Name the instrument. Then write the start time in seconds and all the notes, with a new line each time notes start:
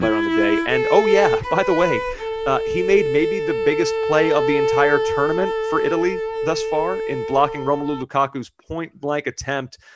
violin
0.01 E4
0.69 A4
1.43 B4
2.18 A4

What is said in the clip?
player on the day. And oh yeah, by the way, uh, he made maybe the biggest play of the entire tournament for Italy thus far in blocking Romelu Lukaku's point blank attempt